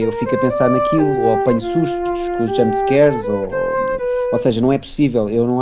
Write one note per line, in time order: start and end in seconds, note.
0.00 0.25 A#4
0.25 0.49 C5
0.49 0.98 D5
0.98 1.46 G4
1.46 1.59 C5
1.59 2.46 F4
2.46 2.96 G4
3.00 3.22 A4
3.22 3.47 B4
3.50 3.98 C5
3.98 4.48 B4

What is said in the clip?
eu fico a pensar naquilo, ou apanho sustos com os jump scares, ou, ou seja, não é possível, eu não